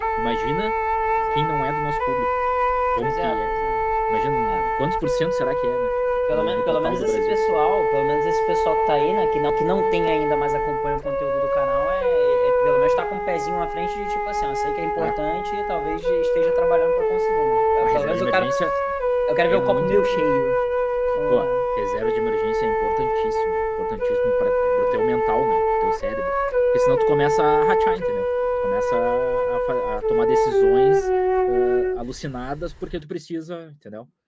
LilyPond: \new Staff \with { instrumentName = "flute" } { \time 4/4 \tempo 4 = 60 a'2 b'4 a'4~ | a'4 b'2 a'4~ | a'2. cis''4 | b'4 gis'2. |
b'4 a'4 cis''4 b'4~ | b'2 a'2 | b'4 a'4 cis''8 b'8 a'4 | b'2 a'8 g'8 fis'4 | }